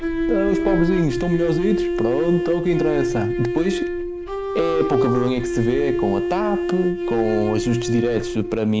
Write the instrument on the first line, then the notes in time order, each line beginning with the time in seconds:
viola
0.00 E4
1.08 F4
4.27 G4
5.38 F4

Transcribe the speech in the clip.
ah, os pobrezinhos estão melhorzitos, pronto, é o que interessa. Depois é pouca vergonha que se vê com a TAP, com ajustes diretos para,